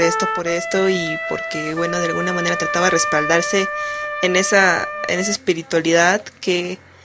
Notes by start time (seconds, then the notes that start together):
0.00 A4
0.45 E5
1.75 D5
5.15 E5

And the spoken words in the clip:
esto por esto y porque bueno de alguna manera trataba de respaldarse en esa en esa espiritualidad que